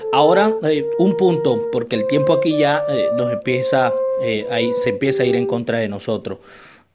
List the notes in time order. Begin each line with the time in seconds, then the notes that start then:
0.00 A4
0.64 A#4
1.90 C5
2.49 D5
3.44 C5
4.39 B4
5.01 G4